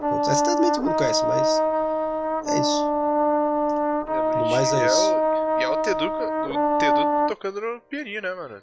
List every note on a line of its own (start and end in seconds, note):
0.00 0.81 D4
0.84 2.44 D#4
2.44 4.06 D4
4.06 6.49 D#4
6.53 7.32 D4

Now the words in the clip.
pô, essa também todo mundo conhece, mas. É isso. É, No mais é e isso. o, e é o Tedu, o Tedu tocando no pianinho, né, mano?